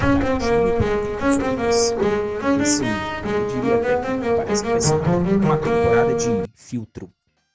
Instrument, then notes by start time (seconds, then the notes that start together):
double bass
0.00 C#4
0.21 C4
0.40 A#3
0.80 G#3
1.19 C#4
1.40 C4
1.57 A#3
2.01 G#3
2.41 C#4
2.59 D4
2.82 D#4
3.24 G#3
3.62 A#3
3.82 B3
4.03 C4
4.21 A#3
4.48 G#3
4.63 A#3
4.84 D#3
5.05 F3
5.25 G3
5.43 D#3
5.65 A#3